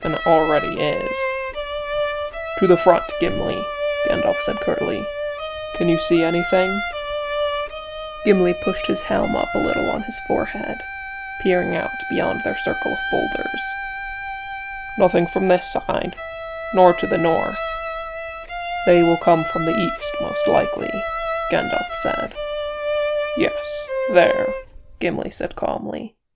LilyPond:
\new Staff \with { instrumentName = "violin" } { \time 4/4 \tempo 4 = 78 e''4 c''4 d''4 e''4 | d''2. dis''4 | f''4 d''4 dis''2 | f''4 g''2.~ |
g''1~ | g''4 e''2. | f''4 e''4 d''4 e''4 | f''8 e''8 d''2 c''4 | }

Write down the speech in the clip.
than it already is. To the front, Gimli, Gandalf said curtly. Can you see anything? Gimli pushed his helm up a little on his forehead, peering out beyond their circle of boulders. Nothing from this side, nor to the north. They will come from the east, most likely, Gandalf said. Yes, there, Gimli said calmly,